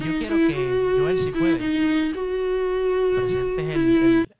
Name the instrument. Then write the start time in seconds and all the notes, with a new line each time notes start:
viola
0.00 D#4
0.29 E4
0.53 F#4
1.34 E4
1.59 D#4
2.14 F#4
3.74 E4